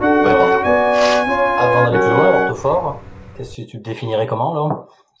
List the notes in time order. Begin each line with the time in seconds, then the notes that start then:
0.00 D4 F#4 A4 F#5
0.32 C#4
0.63 B3 D5 G#5
1.26 C#4 F4 C#5
1.60 B4
1.90 F#3 C#4 A#4 F#5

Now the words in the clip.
on va Alors, dire. Avant d'aller plus loin, orthophore, qu'est-ce que tu définirais comment là?